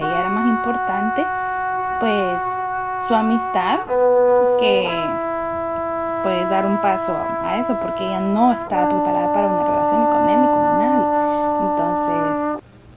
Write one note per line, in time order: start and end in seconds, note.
0.00 3.87 F#4
3.87 4.84 B3
4.87 8.71 E4
8.71 12.58 D4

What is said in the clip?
ella era más importante pues su amistad que pues dar un paso a, eso porque ella no estaba preparada para una relación ni con él ni con nadie. Entonces